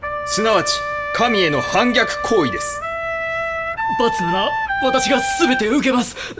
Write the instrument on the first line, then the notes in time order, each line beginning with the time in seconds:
trumpet
0.02 D5
2.81 E5
3.77 A5
4.68 G5